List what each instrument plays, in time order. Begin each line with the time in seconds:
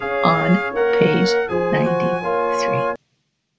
0.00 tuba C#4, trombone G#4, horn C#5, trumpet F5
0.73 tuba A#3, trombone A#4, trumpet F#5
1.48 tuba F3, trombone G#4, horn C5, trumpet G#5
1.84 trombone F#4
2.21 tuba A#3, trombone F4, horn C#5